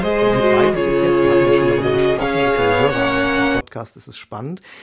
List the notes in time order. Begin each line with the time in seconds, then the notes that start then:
0.00 G#3 G#4 C5 D#5
0.39 F#4
0.74 C#3 F4 G#4 C#5
1.81 F#4 D#5
2.17 C#4 G#4 C#5 F5
2.56 B3
2.89 A#3 C#4 F#5